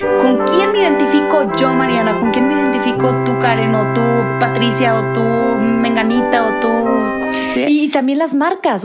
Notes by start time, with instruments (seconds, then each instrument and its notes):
0.00 tuba G3, trombone B3, horn D4, trumpet G4
0.38 trombone C4, trumpet A4
0.73 trombone D4, horn G4, trumpet B4
1.47 tuba E3, trombone E4, trumpet C5
1.86 tuba F3
2.23 tuba G3, trombone D4, trumpet B4
2.95 tuba C3, trombone E4, trumpet C5
5.37 tuba C4
6.08 tuba B3, trombone D4, trumpet D5
6.82 trombone C4, tuba C4, trumpet D#5
7.24 trombone D#4